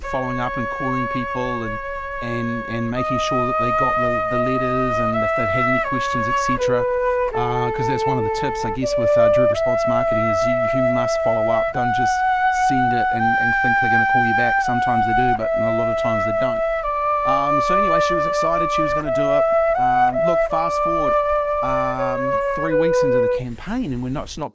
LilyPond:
\new Staff \with { instrumentName = "flute" } { \time 4/4 \tempo 4 = 82 cis''1 | dis''2. e''4 | cis''4 b'4 a'2 | d''4 e''2. |
fis''2 g''2 | fis''4 e''2 d''4~ | d''2 e''4 fis''8 e''8 | d''2 cis''4 b'4 | }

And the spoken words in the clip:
following up and calling people and and and making sure that they got the the letters and if they've had any questions, etc. Because uh, that's one of the tips, I guess, with uh, direct response marketing is you, you must follow up. Don't just send it and, and think they're going to call you back. Sometimes they do, but a lot of times they don't. Um, so anyway, she was excited. She was going to do it. Um, look, fast forward um, three weeks into the campaign, and we're not not